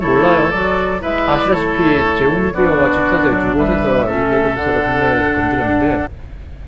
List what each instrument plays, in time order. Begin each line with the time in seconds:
0.00 bassoon A3, clarinet E4, oboe A4, flute C#5
0.50 bassoon F#3, clarinet F#4, flute D5
0.99 bassoon G#3, clarinet E4, oboe B4, flute E5
1.28 flute D5
1.50 bassoon A3, oboe A4, flute C#5
2.53 bassoon B3, clarinet D4, oboe F#4, flute D5
3.30 bassoon F#3
3.56 bassoon G3, oboe B4, flute E5
4.06 bassoon A3, clarinet C#4, oboe A4
4.55 bassoon D3, clarinet D4, flute F#5
5.58 bassoon D4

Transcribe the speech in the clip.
몰라요. 아시다시피 제우미디어와 집사제 두 곳에서 이 헤일로 소설을 국내에서 건드렸는데